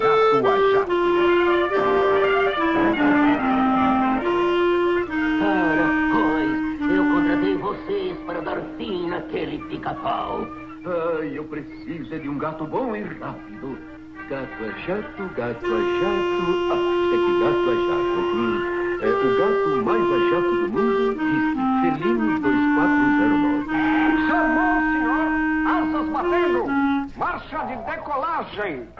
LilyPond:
\new Staff \with { instrumentName = "clarinet" } { \time 4/4 \tempo 4 = 71 a'8 g'8 f'4 g'4 e'8 d'8 | c'4 f'4 dis'2 | d'4 dis'2.~ | dis'1~ |
dis'2~ dis'8 f'4.~ | f'2~ f'8 g'4 f'8~ | f'8 g'8 dis'8 c'8 f'16 dis'16 d'4. | dis'2. f'8 cis'8 | }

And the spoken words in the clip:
gato a jato. Caracóis, eu contratei vocês para dar fim naquele pica-pau. Ai, eu preciso é de um gato bom e rápido. Gato a jato, gato a jato. Ah, está aqui, gato a jato. Hum, é, o gato mais a jato do mundo diz que Felino 2409. Chamou, senhor! Asas batendo! Marcha de decolagem!